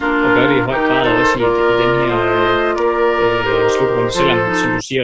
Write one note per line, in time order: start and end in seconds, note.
0.00 0.67 A#3
0.00 0.69 D4
0.00 0.67 F4
0.00 1.04 A#4
0.70 1.37 D#3
0.70 1.39 D#4
0.70 1.03 G4
1.03 1.37 A4
1.03 1.39 C5
1.37 2.06 A#3
1.37 3.43 F4
1.37 2.07 A#4
1.37 2.09 D5
2.08 2.76 A3
2.08 2.75 C5
2.08 2.74 D#5
2.74 3.45 A#3
2.74 4.13 A#4
2.74 3.43 D5
3.43 4.11 G4
3.43 4.81 C5
3.49 4.13 D#3
4.13 4.81 F3
4.13 4.46 F4
4.13 4.81 A4
4.46 4.80 D#4